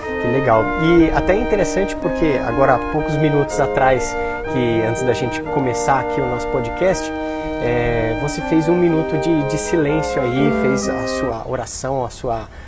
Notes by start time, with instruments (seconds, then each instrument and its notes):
0.00 trombone D#4, horn A4, trumpet D#5
0.06 tuba C4
0.52 tuba D4, trombone F4, horn A#4, trumpet F5
0.99 trombone D#4, tuba D#4, trumpet G5
1.52 tuba D4
1.99 tuba C4, horn C5, trumpet G#5
2.47 tuba D4, trombone F4, horn A#4
2.95 tuba D#4, trombone D#4, trumpet G5
3.47 tuba G#3, horn C5, trumpet F5
3.94 tuba A#3, trombone D4, horn A#4
4.44 tuba D#3, trombone D#4, trumpet G5
4.70 tuba F3
4.96 tuba G3
5.22 tuba D#3
5.43 tuba A#3, trombone D4, trumpet F5
6.90 trombone D#4, tuba D#4, trumpet G5
7.40 tuba D#3
7.92 tuba D#4
8.14 tuba D4
8.38 tuba C4, trombone D4, horn D5
8.60 tuba B3
8.87 tuba C4, trombone D#4, horn G4
9.11 tuba A#3
9.37 tuba G#3, horn C5
9.63 horn B4
9.84 trombone D4, horn C5, trumpet F5
10.12 trombone C4
10.35 tuba G3, trombone G4, horn B4
10.81 tuba C4, horn C5, trumpet D#5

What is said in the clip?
Que legal. E até é interessante porque agora há poucos minutos atrás que antes da gente começar aqui o nosso podcast, é, você fez um minuto de, de silêncio aí, hum. fez a sua oração, a sua,